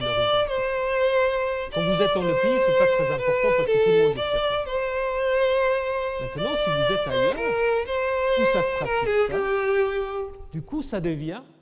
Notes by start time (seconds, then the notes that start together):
0.00 D5
0.47 C5
1.72 D5
2.20 C5
3.18 B4
3.66 A4
4.16 D5
4.65 C5
6.37 D5
7.09 C5
7.36 A#4
7.86 C5
8.83 A#4
9.05 G#4
9.31 G4